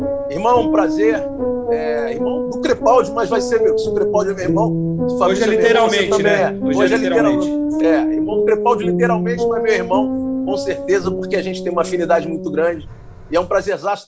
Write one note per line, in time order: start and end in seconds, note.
0.00 0.55 C#4
0.55 1.10 D#4
1.11 1.38 C#4
1.39 1.65 B3
1.65 2.18 A#3
2.18 2.73 B3
2.80 3.30 C#4
3.30 3.57 B3
3.57 3.84 A3
3.85 4.12 G#3
4.12 4.39 F#3
4.44 4.98 E3
4.98 5.50 B3
5.50 6.05 A3
6.05 6.60 G3
6.60 7.15 C4
7.16 7.71 D4
7.71 8.26 D#4
8.29 8.81 G#3
8.81 9.37 F3
9.37 9.91 A#3
9.91 10.46 C4
10.47 11.02 C#4
11.03 12.68 F#3